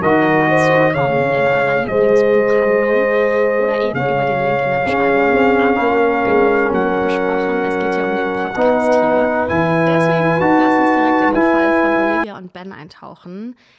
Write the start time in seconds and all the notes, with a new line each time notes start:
0.00 D#3 F#4 A#4 D#5
0.49 C5
0.92 C#3 G#4 C#5 F5
1.87 G#3 C5 D#5
3.93 C#3 C#5 F5
4.84 C#4 G#4
5.33 C4
5.78 A#3 A#4
6.25 G#3
6.70 F#3 F#5
8.55 B3 D#4 B4
9.48 E3 E4 G#5
10.40 D#4 F#4 A5
11.33 E4 G#5